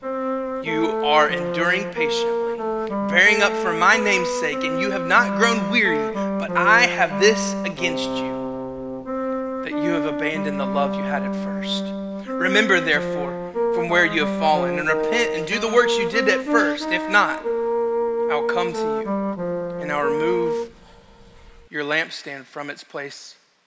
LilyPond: \new Staff \with { instrumentName = "bassoon" } { \time 4/4 \tempo 4 = 93 c'4 a4 f4 ais4 | a8 g8 a4 b4 c'4 | g4 a8 g8 f4 g4 | c2 c'4 d'4 |
g2. c'4 | f4 ais8 gis8 g8 f8 dis4 | gis8 ais8 c'8 d'8 dis'4 ais4~ | ais4 a8 g8 f4 ais4 | }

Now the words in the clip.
you are enduring patiently, bearing up for my name's sake, and you have not grown weary, but I have this against you that you have abandoned the love you had at first. Remember, therefore, from where you have fallen, and repent and do the works you did at first. If not, I will come to you, and I'll remove your lampstand from its place